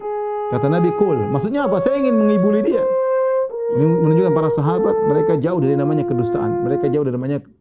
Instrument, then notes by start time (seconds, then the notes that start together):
horn
0.00 G#4
1.56 C#5
2.71 C5
3.50 A#4
4.63 A4
5.44 F4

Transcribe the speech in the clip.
Kata Nabi kul. Maksudnya apa? Saya ingin mengibuli dia. Ini menunjukkan para sahabat mereka jauh dari namanya kedustaan. Mereka jauh dari namanya